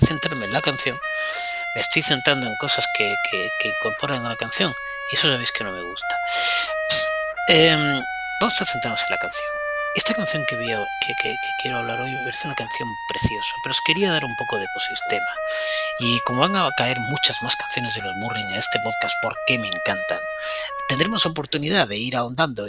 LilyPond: \new Staff \with { instrumentName = "trumpet" } { \time 4/4 \tempo 4 = 90 cis''4. dis''8 f''4 fis''4 | f''4 dis''4 cis''2~ | cis''4 f''4 dis''4 f''4 | fis''4 f''4 d''4 dis''4 |
g''2~ g''8 gis''8 ais''4~ | ais''4 gis''4 fis''8 f''8 dis''4 | cis''4 fis''4 gis''4 fis''4 | f''4 dis''2 cis''4 | }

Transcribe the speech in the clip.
centrarme en la canción, me estoy centrando en cosas que, que, incorporan a la canción. Y eso sabéis que no me gusta. Eh, vamos a centrarnos en la canción. Esta canción que, quiero hablar hoy me parece una canción preciosa, pero os quería dar un poco de ecosistema. Y como van a caer muchas más canciones de los Burring en este podcast porque me encantan, tendremos oportunidad de ir ahondando